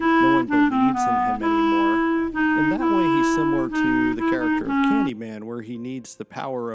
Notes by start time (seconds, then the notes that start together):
0.00 E4
0.47 D4
0.70 C4
0.92 B3
1.39 E4
2.31 D#4
2.77 E4
3.69 D#4
4.16 E4
4.37 D#4
4.65 C#4